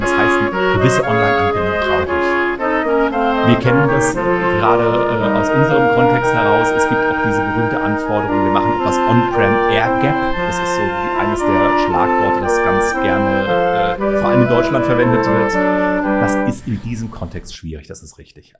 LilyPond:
<<
  \new Staff \with { instrumentName = "flute" } { \time 4/4 \tempo 4 = 116 cis''4. dis''8 f''4 dis''4 | cis''4 dis''4 f''8 dis''8 cis''4 | c''4 d''4 dis''4 f''4 | g''2.~ g''8 gis''8 |
ais''4 a''4 g''2 | a''2 ais''4 a''4 | g''2 f''4 d''4 | e''8 d''8 c''4 d''4 b'4 | }
  \new Staff \with { instrumentName = "oboe" } { \time 4/4 gis'4 ais'8 c''8 cis''4 c''4 | gis'4 a'8 ais'8 c''4 f'8 g'8 | a'4 ais'2.~ | ais'1~ |
ais'4 c''4 d''4 c''4~ | c''2 d''4 a'4 | d''4 c''2 b'4~ | b'4 a'2 g'4 | }
  \new Staff \with { instrumentName = "clarinet" } { \time 4/4 f'4 fis'4 gis'4. fis'8 | f'4 dis'8 cis'8 c'4 cis'8 dis'8 | f'2 dis'4. d'8 | dis'1 |
f'2. e'4 | f'1~ | f'4 e'4 a'4 g'8 f'8 | e'2 d'2 | }
  \new Staff \with { instrumentName = "bassoon" } { \time 4/4 cis'4 fis4 cis4 gis4 | cis4 c'8 ais8 a4 ais4 | f4 ais8 gis8 g8 dis8 ais4 | dis2. dis'4 |
d'4 c'4 ais4 c'4 | f4 f'8 e'8 d'4 c'4 | ais4 c'4 f4 g4 | gis4 a8 g8 fis4 g4 | }
>>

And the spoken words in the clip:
Das heißt, eine gewisse Online-Anbindung brauche ich. Wir kennen das gerade äh, aus unserem Kontext heraus. Es gibt auch diese berühmte Anforderung, wir machen etwas On-Prem Air Gap. Das ist so die, eines der Schlagworte, das ganz gerne äh, vor allem in Deutschland verwendet wird. Das ist in diesem Kontext schwierig, das ist richtig.